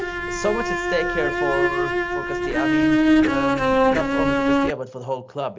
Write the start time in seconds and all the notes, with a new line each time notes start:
0.00 F4
2.53 D#4
3.26 C#4
3.57 C4
3.98 C#4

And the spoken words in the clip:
it's so much at stake here for for Castilla. I mean um not only for Castilla but for the whole club.